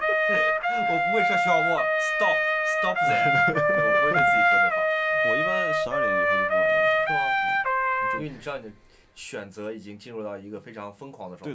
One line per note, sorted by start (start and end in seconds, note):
0.00 0.59 D#5
0.62 1.76 F5
1.76 2.94 D#5
2.95 3.54 F5
3.54 4.13 D5
4.13 4.70 F5
4.70 5.88 D#5
5.91 6.49 D5
6.49 7.06 D#5
7.06 7.64 G5
7.64 8.23 C5